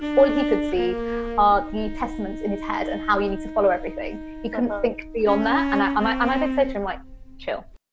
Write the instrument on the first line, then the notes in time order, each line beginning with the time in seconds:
viola
0.00 D4
0.77 A#3
1.51 D#4
5.25 C#4
5.99 C4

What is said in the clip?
all he could see are the testaments in his head and how you need to follow everything. He couldn't uh-huh. think beyond that. And I, and I and I did say to him like, "Chill."